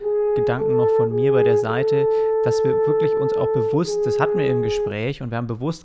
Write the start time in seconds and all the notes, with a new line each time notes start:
0.00 G#4
0.57 A4
1.10 G#4
1.66 A4
3.84 G#4